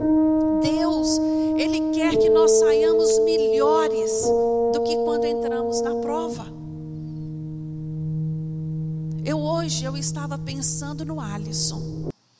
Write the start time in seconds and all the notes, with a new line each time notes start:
0.00 D#4
2.11 A3
4.22 A#3
6.32 D#3